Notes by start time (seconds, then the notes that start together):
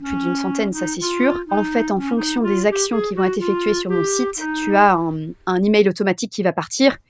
0.00 C#4
0.71 D#4
0.99 F4
1.45 D#4
1.94 C#4
2.15 D#4
2.41 F4
2.69 G4
2.89 G#4
3.14 F#4
3.37 F4
3.86 G4
4.36 D#4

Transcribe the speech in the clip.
plus d'une centaine, ça c'est sûr. En fait, en fonction des actions qui vont être effectuées sur mon site, tu as un, email automatique qui va partir.